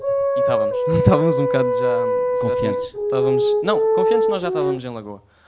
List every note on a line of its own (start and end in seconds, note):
0.00 0.71 C#5
0.71 2.90 B4
2.94 3.64 G#4
3.64 4.37 A4
4.40 4.77 F#4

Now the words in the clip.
e estávamos. Estávamos um bocado já. já Confiantes. tinha- Estávamos. Não, confiantes nós já estávamos em Lagoa.